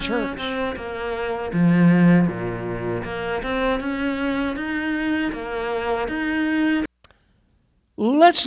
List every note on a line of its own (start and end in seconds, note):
0.00 0.37 C#4
0.37 0.75 C4
0.76 1.52 A#3
1.53 2.28 F3
2.28 3.03 A#2
3.03 3.41 A#3
3.42 3.80 C4
3.80 4.56 C#4
4.56 5.32 D#4
5.32 6.08 A#3
6.08 6.84 D#4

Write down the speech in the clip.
church? Let's